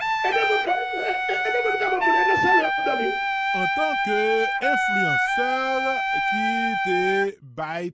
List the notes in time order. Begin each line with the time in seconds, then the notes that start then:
0.00 A5
0.32 G5
0.67 F#5
2.00 A5
2.62 G5
4.61 F#5
5.27 G5